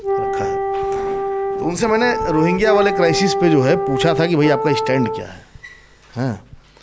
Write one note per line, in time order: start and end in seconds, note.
0.00 1.74 G4
1.79 2.59 A4
2.59 4.33 G4
4.37 5.24 A4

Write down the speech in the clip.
रखा है। तो उनसे मैंने रोहिंग्या वाले क्राइसिस पे जो है पूछा था कि भाई आपका स्टैंड क्या है? हाँ।